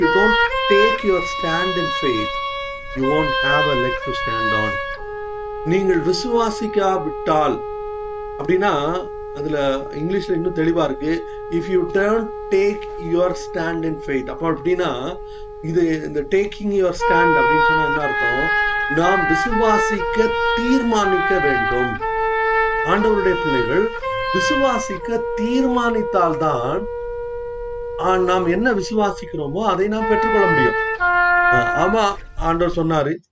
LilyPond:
\new Staff \with { instrumentName = "oboe" } { \time 4/4 \tempo 4 = 60 ais'8 c''8 cis''2 c''4 | cis''4 gis'2.~ | gis'1~ | gis'1~ |
gis'4 ais'4 gis'4 g'8 a'8 | ais'4 g'4 a'4 ais'4 | c''4 ais'2.~ | ais'2 a'4 f'4 | }